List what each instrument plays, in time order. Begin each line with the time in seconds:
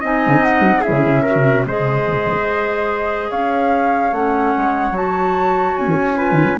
0.00 bassoon C4, clarinet D#4, trumpet D#5, flute G#5
0.43 flute F#5
0.80 bassoon C#4, clarinet E4, trumpet G#4, flute E5
1.22 clarinet F#4, trumpet A#4
1.65 bassoon G#3, clarinet G#4, trumpet C5, flute D#5
3.30 bassoon C#4, trumpet C#5, flute F5
4.12 bassoon A3, clarinet C#4, flute F#5
4.57 bassoon G#3
4.91 bassoon F#3, clarinet F#4, flute A5
5.76 bassoon C#4, flute G#5
6.16 clarinet F4, trumpet B4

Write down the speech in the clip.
right speech, right action, and right livelihood. which, and